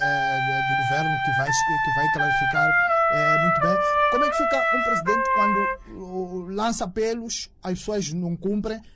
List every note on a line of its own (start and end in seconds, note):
0.00 1.45 G5
1.46 2.17 A5
2.17 2.53 G5
2.54 2.88 F5
2.88 3.60 E5
3.60 4.31 D5
4.31 5.04 E5
5.06 5.78 C5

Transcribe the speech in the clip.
do governo que vai, que vai clarificar muito bem. Como é que fica um presidente quando lança apelos, as pessoas não cumprem?